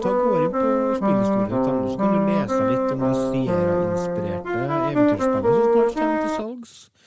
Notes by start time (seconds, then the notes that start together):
0.00 B3
0.52 C4
1.00 G3
1.48 C3
1.97 G3
2.47 C4
2.98 C3
3.45 F3
4.43 F4
4.67 E4
4.93 D4
5.18 C4
5.42 A#3
5.95 D#4